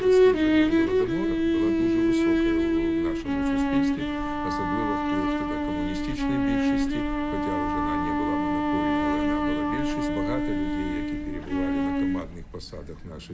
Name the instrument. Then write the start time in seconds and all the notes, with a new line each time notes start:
viola
0.00 F#4
0.34 D#4
0.70 E4
0.87 F#4
1.06 E4
3.24 C#4
3.98 D4
6.17 C#4
6.89 D4
11.48 C#4